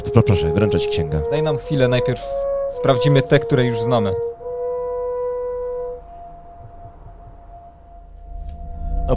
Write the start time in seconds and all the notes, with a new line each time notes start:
0.00 G#4
1.08 A#4
1.63 B4
2.19 C#5
2.73 B4
3.27 A#4
4.39 B4